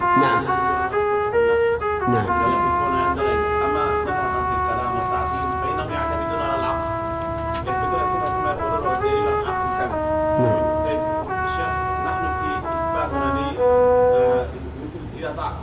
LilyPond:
\new Staff \with { instrumentName = "trombone" } { \time 4/4 \tempo 4 = 133 f'4 fis'4 gis'4 ais'4 | gis'8 fis'8 f'2 gis'4~ | gis'4 fis'2.~ | fis'4 e'2.~ |
e'4 fis'2 e'8 fis'8 | gis'4 fis'4 dis'2~ | dis'4 fis'2. | e'4 cis'4 b2 | }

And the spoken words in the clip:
نعم. دون ما أثبته النص نعم. ويقفون عند غيره. أما مذهب أهل الكلام والتعطيل فإنهم يعتمدون على العقل. يثبتون الصفة ثم يقولون والدليل العقل كذا. نعم. طيب الشيخ نحن في إثباتنا ل آه، مثل تع-